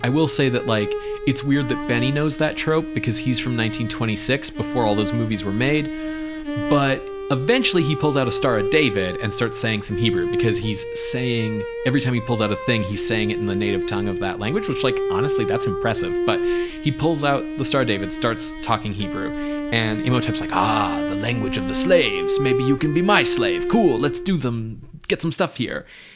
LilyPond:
\new Staff \with { instrumentName = "viola" } { \time 4/4 \tempo 4 = 79 gis'2 d'4 dis'4~ | dis'2 d'4 dis'4~ | dis'8 d'8 g'2.~ | g'4 f'4 ais'2 |
c''4 f'2 g'4~ | g'4 f'4 dis'2~ | dis'4 d'4 dis'4 d'4 | c'4 g'4 f'2 | }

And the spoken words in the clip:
I will say that like it's weird that Benny knows that trope because he's from 1926 before all those movies were made. But eventually he pulls out a Star of David and starts saying some Hebrew because he's saying every time he pulls out a thing, he's saying it in the native tongue of that language, which, like, honestly, that's impressive. But he pulls out the Star of David, starts talking Hebrew, and Imhotep's like, ah, the language of the slaves. Maybe you can be my slave. Cool, let's do them, get some stuff here.